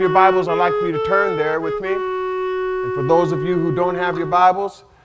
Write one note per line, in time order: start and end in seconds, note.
0.00 0.45 F#4
0.45 0.90 G#4
0.90 1.58 A4
1.59 1.82 G#4
1.82 4.43 F#4